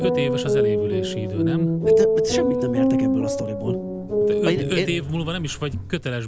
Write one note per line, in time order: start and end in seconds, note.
0.00 0.44 B3
0.44 0.90 G#3
0.90 1.35 F#3
1.35 1.80 E3
1.83 2.29 A3
2.29 2.74 B3
2.74 3.20 C4
3.20 3.65 C#4
3.65 4.09 F#3
4.09 4.55 G#3
4.56 5.01 C#3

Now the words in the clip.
öt éves az elévülési idő, nem? hát, hát semmit nem értek ebből a sztoriból. Hát Én- öt, öt év múlva nem is vagy köteles